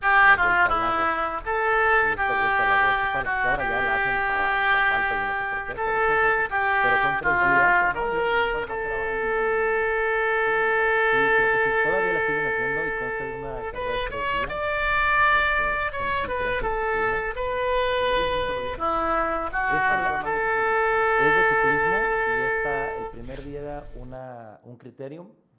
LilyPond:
\new Staff \with { instrumentName = "oboe" } { \time 4/4 \tempo 4 = 83 g'8 f'8 e'4 a'4 g'4~ | g'8 fis'8 g'2. | a'4 g'4 f'4 ais'4 | a'1~ |
a'2. b'8 cis''8 | d''2 cis''8 b'8 a'4 | b'2 e'4 fis'4 | a'1 | }